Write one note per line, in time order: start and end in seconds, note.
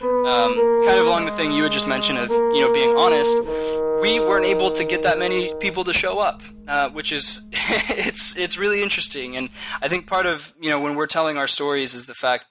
0.00 0.55 B3
0.55 1.12 A#3
1.13 2.28 G#3
2.28 3.43 A#3
3.45 5.73 D#3
5.73 10.34 G#3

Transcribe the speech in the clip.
um, kind of along the thing you had just mentioned of you know being honest we weren't able to get that many people to show up, uh, which is it's it's really interesting. And I think part of you know when we're telling our stories is the fact